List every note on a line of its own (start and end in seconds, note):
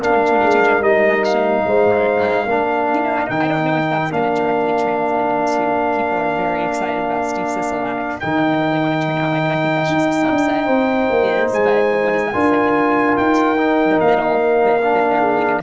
0.00 0.41 A#3
0.00 0.82 D4
0.00 1.65 A#4
0.00 0.83 F5
0.42 0.80 G#3
0.80 1.62 G3
0.80 2.46 D#4
0.80 1.24 D#5
1.24 3.30 F5
1.65 2.45 G#3
1.65 2.47 C5
2.45 3.28 A#3
2.45 3.29 D4
2.45 10.65 A#4
3.29 4.11 D#3
3.29 4.10 D#4
3.29 4.12 G5
4.10 8.22 A#3
4.10 8.21 D4
4.10 8.20 F5
8.20 9.87 D#3
8.20 12.33 D#4
8.20 11.48 G5
9.87 10.28 D#4
10.29 10.67 D4
10.65 11.08 C4
10.65 12.29 C5
11.10 11.51 A#3
11.51 12.34 G#3
11.51 13.17 G#5
12.32 13.16 D4
12.32 13.56 F4
12.32 15.19 A#4
13.17 13.99 D#4
13.17 13.99 G5
13.57 14.80 D#4
13.99 15.61 A#3
13.99 15.61 F5
14.81 15.61 D4
15.19 15.60 G#4